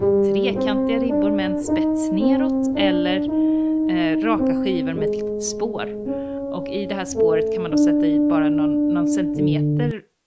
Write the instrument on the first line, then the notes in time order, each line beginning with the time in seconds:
tuba
0.00 G3
0.55 C4
1.09 D4
1.67 D#4
2.19 C4
2.74 D4
3.27 D#4
4.39 C4
4.95 G#3
6.05 C#4
7.15 A3
7.69 D4
9.35 D3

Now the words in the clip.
trekantiga ribbor med en spets neråt eller eh, raka skivor med ett litet spår. Och i det här spåret kan man då sätta i bara någon, någon centimeter